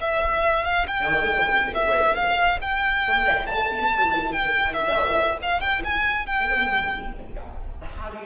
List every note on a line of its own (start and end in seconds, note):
0.00 0.64 E5
0.64 0.86 F5
0.87 1.73 G5
1.74 2.15 E5
2.15 2.58 F5
2.61 3.46 G5
3.46 4.32 A5
4.32 4.73 G5
4.73 5.38 E5
5.42 5.60 F5
5.60 5.82 G5
5.84 6.26 G#5
6.26 7.12 G5